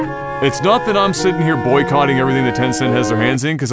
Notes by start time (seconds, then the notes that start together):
0.00 C#3 F4 C#5 G#5
0.57 B4
1.15 D#3 A#4 F#5
1.68 F3
2.23 F#3 D#4
2.79 G#3 C5